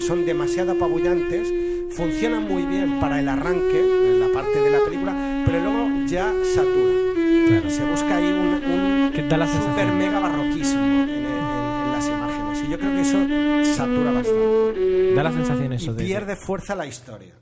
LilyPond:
\new Staff \with { instrumentName = "viola" } { \time 4/4 \tempo 4 = 122 f'1 | dis'4 cis'2 fis'4~ | fis'4 gis'4 cis'2~ | cis'8 fis'2 e'4 d'8~ |
d'4. cis'4 d'4.~ | d'4. cis'4 d'4.~ | d'2 cis'4 d'4 | b4 a4 fis4 b4 | }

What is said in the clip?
Son demasiado apabullantes, funcionan muy bien para el arranque, la parte de la película, pero luego ya saturan. Claro. Se busca ahí un, un super sensación. mega barroquismo en, en- en las imágenes. Y yo creo que eso satura bastante. Da la sensación eso y de, pierde fuerza la historia.